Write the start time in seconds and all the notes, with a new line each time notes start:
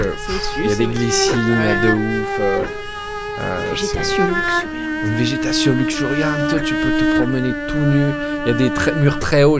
0.00 G#4
0.96 G4
1.35 F4
1.96 G4
2.65 G#4
3.97 G4
4.29 F4
4.62 D#4
5.93 D4
6.59 D#4
7.23 D4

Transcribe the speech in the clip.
euh, C'est au-dessus. Il y a des ouais. de ouf. Euh, Végétation luxuriante. Une végétation luxuriante, tu peux te promener tout nu. Il y a des murs très hauts.